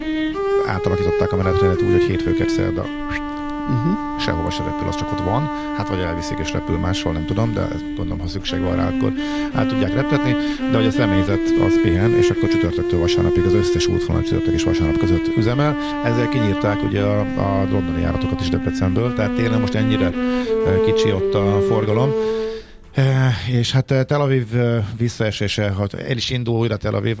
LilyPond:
\new Staff \with { instrumentName = "viola" } { \time 4/4 \tempo 4 = 85 dis'8 g'8 gis'4 g'8 f'8 e'4 | d'1~ | d'1 | c'4 d'8 c'8 d'4 c'8 d'8 |
e'4 f'8 e'8 f'2 | e'2 d'2 | c'2. b4 | c'8 b8 a4 g4 a4 | }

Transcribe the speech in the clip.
átalakították a menetrendet úgy, hogy hétfőket szerda uh-huh. sehova se repül, az csak ott van. Hát vagy elviszik és repül máshol, nem tudom, de gondolom, ha szükség van rá, akkor át tudják reptetni. De hogy a személyzet az pihen, és akkor csütörtöktől vasárnapig az összes útvonal csütörtök és vasárnap között üzemel. Ezzel kinyírták ugye a, a londoni járatokat is Debrecenből, tehát télen most ennyire ö, kicsi ott a forgalom. E, És hát eh, Tel Aviv eh, visszaesése, ha el is indul újra Tel Aviv,